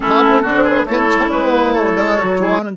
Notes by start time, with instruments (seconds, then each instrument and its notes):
0.00 bassoon A3, clarinet C#4, oboe E4, flute A4
0.41 bassoon D3, clarinet D4, oboe F#4
0.63 oboe G#4, flute B4
0.84 bassoon A3, clarinet E4, oboe A4, flute C#5
1.31 bassoon G#3, oboe B4, flute B4
1.73 bassoon A3, oboe A4, flute C#5
1.97 bassoon G#3
2.18 bassoon F#3, clarinet F#4
2.39 clarinet E4, oboe G#4